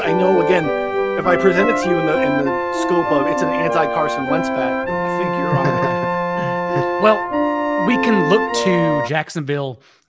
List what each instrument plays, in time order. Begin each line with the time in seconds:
0.00 tuba G3, trombone D4, horn B4, trumpet G5
0.31 tuba A3, horn C5
0.63 tuba B3, trombone G4, horn D5
0.92 tuba G3, horn B4
1.23 tuba C4, horn C5, trumpet E5
1.54 tuba D4, trombone F4
1.82 tuba E4, trombone G4, trumpet G5
2.14 tuba C4, trombone E4
2.44 tuba F4, trombone F4, trumpet A5
2.73 tuba E4
3.03 tuba D4, horn D5
3.34 tuba C4
3.65 tuba A#3, trumpet G5
4.24 tuba C4, trombone E4, horn C5
4.86 tuba F3, trombone F4, trumpet A5
6.68 tuba F4
7.30 tuba D4, horn D5, trumpet A#5
7.89 tuba C4, horn A4, trumpet A5
8.48 tuba A#3, horn D5, trumpet A#5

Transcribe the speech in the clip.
I know, again, if I present it to you in the in the scope of it's an anti Carson Wentz bet, I think you're on. well, we can look to Jacksonville